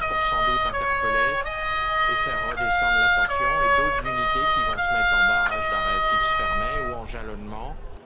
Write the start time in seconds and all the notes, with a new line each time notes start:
0.00 D#5
0.72 C#5
1.44 D#5
2.56 F5
3.28 C#5
4.04 D#5
4.76 F5
5.49 D#5